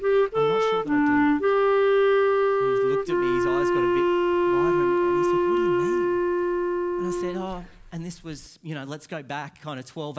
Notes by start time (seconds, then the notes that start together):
0.00 G4
0.31 A4
0.85 D4
1.40 G4
3.06 F4